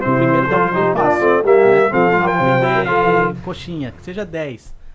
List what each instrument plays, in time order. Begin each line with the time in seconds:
0.00 tuba C3, trombone C4, horn E4, trumpet C5
0.46 tuba F3, trombone F4, horn A4
0.74 trombone D#4, horn G4
0.94 tuba A#3, trombone D4, horn F4, trumpet D5
1.19 tuba A3, trombone C4
1.42 tuba G3, trombone A#3, horn G4, trumpet E5
1.89 tuba F3, trombone C4, horn A4, trumpet F5
2.12 trombone F4
2.23 horn A#4, trumpet G5
2.37 tuba C3, horn C5
2.62 trombone E4
2.75 horn A#4
2.84 tuba F3, trombone F4, horn A4, trumpet F5